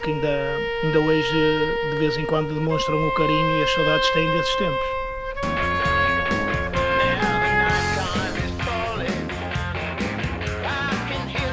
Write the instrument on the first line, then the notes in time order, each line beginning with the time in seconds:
oboe
0.00 A#4
2.69 C5
5.35 C#5
6.72 C5
7.18 G#4